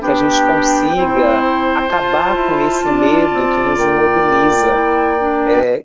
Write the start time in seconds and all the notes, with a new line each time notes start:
0.00 B3 D4 G4 G5
0.95 C4 E4 C5
1.88 F4 A5
2.34 E4
2.83 D4 D5
3.33 C4
3.76 A#3 G5
4.71 E4
5.18 D4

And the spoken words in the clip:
que a gente consiga acabar com esse medo que nos imobiliza. É,